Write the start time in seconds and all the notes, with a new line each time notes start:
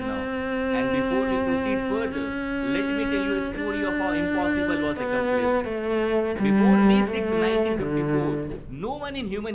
0.00 C4
2.12 C#4
3.55 D4
4.96 B3
5.64 A3
6.39 G3
7.07 A3
7.79 D3